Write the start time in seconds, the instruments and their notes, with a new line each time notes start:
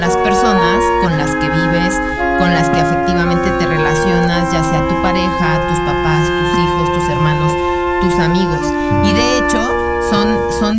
0.00 bassoon A#3, clarinet F#4, oboe C#5, flute F#5
0.56 clarinet F4, flute A#5
1.06 bassoon C4, clarinet D#4, oboe G#4, flute G#5
2.15 bassoon C#4, clarinet F4, flute F5
3.21 bassoon C4, oboe C#5, flute G5
3.75 bassoon A#3
4.29 bassoon C4, clarinet E4, oboe C5
4.85 flute G#5
5.37 bassoon F3, clarinet F4
6.42 flute A5
7.54 bassoon F4
8.58 bassoon D4, oboe D5
9.66 bassoon A#3, flute G#5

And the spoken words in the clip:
las personas con las que vives, con las que afectivamente te relacionas, ya sea tu pareja, tus papás, tus hijos, tus hermanos, tus amigos. Y de hecho, son, son